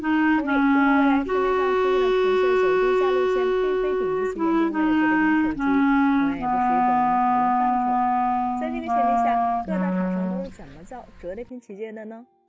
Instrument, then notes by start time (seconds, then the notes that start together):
clarinet
0.00 D#4
0.43 C#4
1.25 F#4
4.35 E4
4.70 D#4
5.54 C#4
6.37 B3
8.84 A#3
9.64 F#3